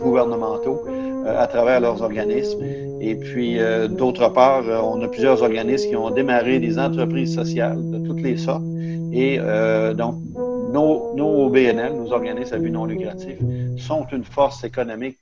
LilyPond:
\new Staff \with { instrumentName = "tuba" } { \time 4/4 \tempo 4 = 139 ais2 c'4 cis'4 | fis4 gis4 cis2 | f4 fis2 b4 | a4 gis4 b4 e4~ |
e1~ | e1 | b4 ais4 gis4 ais4 | b4 e4 fis4 b,4 | }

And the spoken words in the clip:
gouvernementaux à travers leurs organismes. Et puis, euh, d'autre part, euh, on a plusieurs organismes qui ont démarré des entreprises sociales de toutes les sortes. Et euh, donc, nos, nos OBNL, nos organismes à but non lucratif, sont une force économique